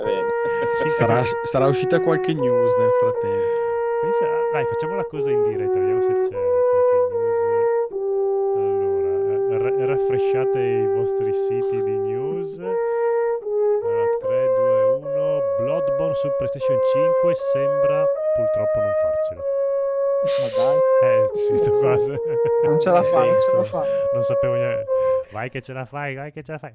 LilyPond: \new Staff \with { instrumentName = "horn" } { \time 4/4 \tempo 4 = 76 ais'2 fis'4 b'4 | ais'2~ ais'8 gis'8 fis'4 | b'4 ais'4 g'2~ | g'1 |
ais'4 gis'8 ais'8 c''4 cis''4~ | cis''4 c''4 cis''4 dis''4~ | dis''8 cis''4. c''4 gis'4 | ais'4 c''4 cis''4. c''8 | }